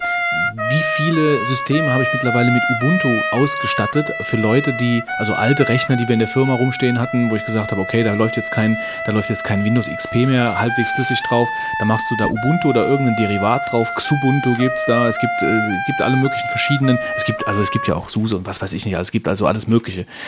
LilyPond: \new Staff \with { instrumentName = "trumpet" } { \time 4/4 \tempo 4 = 107 f''4 dis''4 cis''4 dis''4 | f''4 dis''4 cis''4 e''4~ | e''4 fis''4 e''8 fis''4.~ | fis''8 e''2.~ e''8~ |
e''2~ e''8 f''8 g''4 | a''2 f''2~ | f''4 g''4 dis''4 f''4 | g''4 f''4 dis''4 cis''4 | }